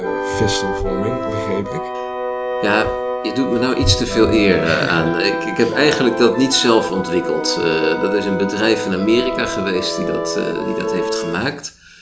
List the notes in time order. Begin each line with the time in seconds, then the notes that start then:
0.00 B3 D4 G4 G5
0.82 C4 E4 E5
1.23 A4
1.61 B3 F#4 B4 D#5
4.08 G3 B3 E5
4.47 F#3
4.86 E3 E4 G5
5.67 A3 C5 F#5
6.09 G5
6.32 A5
6.51 B3 B4 F#5
6.69 G5
6.92 F#5
7.32 D#4
8.92 G#3 E4 E5
9.73 E3 G#4 D5
10.53 A3 A4 C#5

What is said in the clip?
vistelvorming, begreep ik. Ja, je doet me nou iets te veel eer uh, aan. Ik, ik heb eigenlijk dat niet zelf ontwikkeld. Uh, dat is een bedrijf in Amerika geweest die dat, die dat heeft gemaakt.